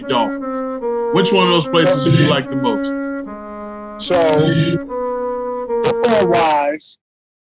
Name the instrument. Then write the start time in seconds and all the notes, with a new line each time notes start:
bassoon
0.00 C#4
0.39 C4
0.80 A#3
1.61 C4
2.43 C#4
3.25 G#3
4.04 C#4
4.87 B3
5.66 A#3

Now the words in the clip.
Dolphins. Which one of those places did you like the most? So, football wise,